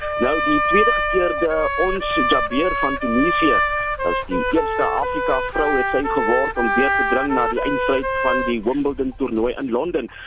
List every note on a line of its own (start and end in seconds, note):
0.00 1.49 D5
1.49 1.99 C#5
1.99 2.49 D5
2.49 3.00 C#5
3.00 3.98 D5
3.98 4.23 C5
4.30 4.54 B4
4.54 5.01 A4
5.01 5.51 B4
5.53 6.03 G4
6.03 6.53 A4
6.55 7.28 G4
7.28 7.54 A4
7.55 8.01 B4
8.01 8.52 C5